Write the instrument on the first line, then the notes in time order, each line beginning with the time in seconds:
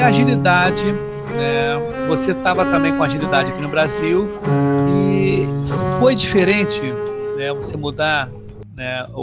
double bass
0.00 C#3
0.66 G#3
1.30 A#3
1.91 C4
2.57 C#4
3.19 F#3
3.83 G#3
4.45 C#3
5.74 F#3
6.36 G#3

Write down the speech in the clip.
agilidade, né? Você estava também com agilidade aqui no Brasil e foi diferente, né? Você mudar, né?